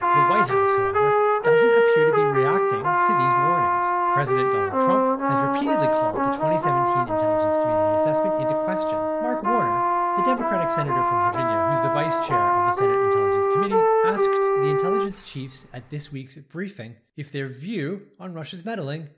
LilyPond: \new Staff \with { instrumentName = "trombone" } { \time 4/4 \tempo 4 = 127 f'4 g'4 gis'4 ais'4~ | ais'8 gis'8 g'4 f'2~ | f'4 g'4 c'4 cis'4 | dis'4 cis'8 dis'8 f'4 dis'4~ |
dis'1 | f'2 e'4 f'4 | e'2 f'4 g'4~ | g'4 a'4 g'2 | }